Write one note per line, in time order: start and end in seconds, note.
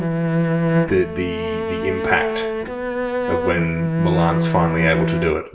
0.00 0.88 E3
0.89 2.66 A3
2.66 3.55 B3
3.55 5.30 E3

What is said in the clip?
the, the, the impact of when Mulan's finally able to do it.